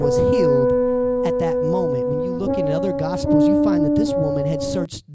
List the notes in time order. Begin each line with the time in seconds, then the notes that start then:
0.00 B3
2.44 C#4
3.25 D4
4.05 C#4